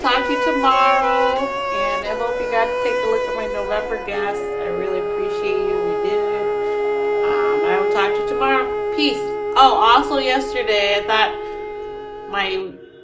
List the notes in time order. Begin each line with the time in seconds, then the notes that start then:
0.02 B4
0.70 C#5
1.01 B4
1.37 C#5
2.04 B4
4.11 G#4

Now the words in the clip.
talk to you tomorrow, and I hope you got to take a look at my November guests. I really appreciate you. We did. Um, I will talk to you tomorrow. Peace. Oh, also yesterday I thought my